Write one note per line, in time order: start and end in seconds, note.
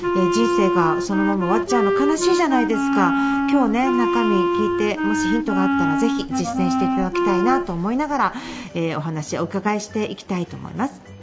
0.00 1.07 F4
1.07 1.35 D#4
1.37 1.64 F4
1.66 2.17 G4
2.17 2.44 F4
2.46 2.69 D#4
2.69 3.78 C#4
3.83 4.92 F4
4.92 5.43 D#4
5.43 6.25 C#4
6.28 6.41 C4
6.42 6.53 A#3
6.53 7.07 C4
7.11 7.65 F4